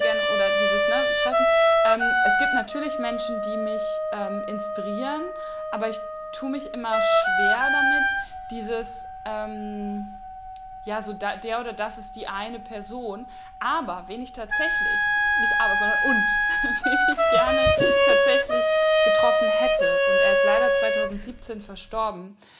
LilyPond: \new Staff \with { instrumentName = "clarinet" } { \time 4/4 \tempo 4 = 91 d''2 e''4 fis''4 | dis''1~ | dis''2~ dis''8 e''8 fis''8 g''8~ | g''8 fis''2.~ fis''8~ |
fis''1~ | fis''2 gis''2~ | gis''4. fis''8 e''8 dis''8 cis''4 | dis''2 cis''2 | }